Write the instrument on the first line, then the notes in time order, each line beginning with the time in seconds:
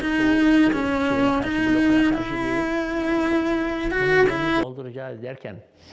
cello
0.00 D#4
0.72 C#4
1.43 D#4
2.13 E4
3.91 F#4
4.29 E4